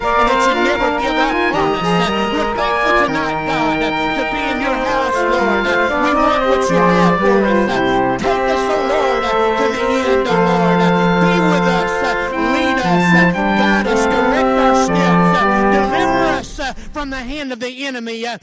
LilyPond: <<
  \new Staff \with { instrumentName = "oboe" } { \time 4/4 \tempo 4 = 117 f''2 g''8 gis''8 ais''4~ | ais''4 gis''4 g''2~ | g''2 f''2 | dis''4 d''4. c''4. |
e''1 | f''1 | g''4 a''4 g''4 f''4 | e''4 d''2 c''4 | }
  \new Staff \with { instrumentName = "flute" } { \time 4/4 d''8 c''8 ais'2 dis''4~ | dis''4 d''4 ais'2~ | ais'4 c''4. ais'8 c''8 d''8~ | d''8 c''4. b'4 g'4 |
c''1~ | c''1~ | c''2~ c''8 b'8 a'4 | g'4 a'4 g'2 | }
  \new Staff \with { instrumentName = "saxophone" } { \time 4/4 ais'4 f'8 d'8 dis'8 f'8 g'8 gis'8 | ais'4. f'8 dis'2~ | dis'2 f'4. d'8 | dis'8 g'8 gis'4 g'8 f'8 e'4 |
g'2 a'4 ais'8 g'8 | a'1 | e'4 f'8 e'8 d'4 c'4~ | c'2 b4 e'4 | }
  \new Staff \with { instrumentName = "cello" } { \time 4/4 ais8 c'8 d'8 ais8 dis'4 dis8 f8 | g8 gis8 ais4 dis2 | dis'8 d'8 c'8 ais8 a8 g8 a8 b8 | c'4 f4 g4 c4 |
c'4 ais4 a4 c'4 | f2. f'4 | c'4 f4 g4 a8 b8 | c'4 f4 g4 c4 | }
>>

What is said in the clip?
and that you never give up on us. we're thankful tonight, God, to be in your house, Lord. we want what you have for us. Uh, take us, O Lord, uh, to the end, O Lord. Uh, be with us, uh, lead us, uh, guide us, direct our steps, uh, deliver us from the hand of the enemy.